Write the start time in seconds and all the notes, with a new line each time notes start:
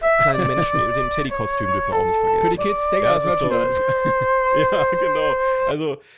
0.01 E5
0.32 D5
1.29 C#5
1.91 A4
2.57 D5
3.50 C5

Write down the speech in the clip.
kleinen Menschen mit den Teddy-Kostümen dürfen wir auch nicht vergessen. Für die Kids, denke Ja, das ist so- Merchandise. Ja, genau. Also